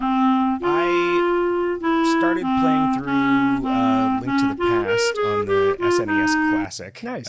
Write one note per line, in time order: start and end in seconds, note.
0.00 0.60 C4
0.60 1.80 F4
1.80 2.40 E4
2.40 3.01 C4
3.04 3.62 C#4
3.62 4.22 C4
4.23 4.53 C#4
4.57 4.84 F4
4.84 5.14 A#4
5.14 5.44 G#4
5.45 5.76 G4
5.78 6.04 F4
6.04 6.65 D#4